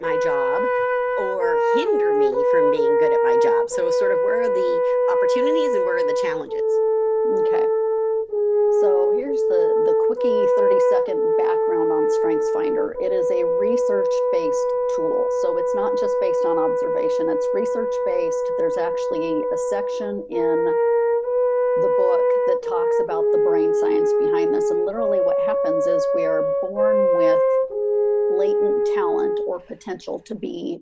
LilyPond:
\new Staff \with { instrumentName = "horn" } { \time 4/4 \tempo 4 = 65 b'4. ais'8 gis'8 b'8 ais'4 | b'2. a'4~ | a'4 gis'4 a'4 b'4 | a'2 b'2~ |
b'1~ | b'2 ais'4 b'4~ | b'8 ais'8 gis'2 cis''4~ | cis''4 c''4 gis'2 | }